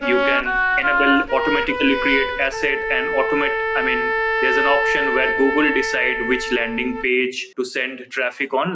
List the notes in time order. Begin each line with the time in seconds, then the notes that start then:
0.00 C#4
0.44 F#4
0.82 F4
1.28 A#4
1.67 B4
2.51 A4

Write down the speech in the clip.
you can enable automatically create asset and automate, I mean, there's an option where google decide which landing page to send traffic on.